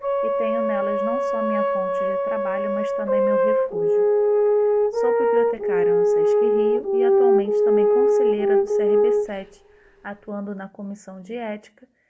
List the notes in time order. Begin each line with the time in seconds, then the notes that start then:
0.00 C#5
3.06 C5
3.71 G#4
4.93 A#4
5.59 G#4
6.83 G4
7.44 G#4
8.38 G4
8.66 G#4